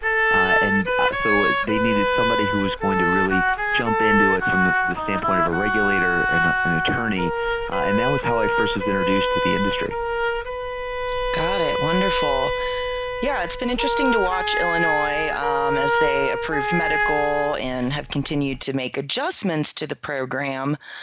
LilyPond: \new Staff \with { instrumentName = "oboe" } { \time 4/4 \tempo 4 = 109 a'4. b'8 cis''4 b'4~ | b'4 a'4 fis'8 gis'8 a'4 | fis'4 dis'8 e'8 fis'2~ | fis'4 ais'4 b'4 ais'4 |
b'2 ais'4 b'4~ | b'1~ | b'4 ais'4 gis'2 | ais'2 gis'2 | }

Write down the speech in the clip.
Uh, and uh, so they needed somebody who was going to really jump into it from the, the standpoint of a regulator and a, an attorney. Uh, and that was how I first was introduced to the industry. Got it. Wonderful. Yeah, it's been interesting to watch Illinois um, as they approved medical and have continued to make adjustments to the program.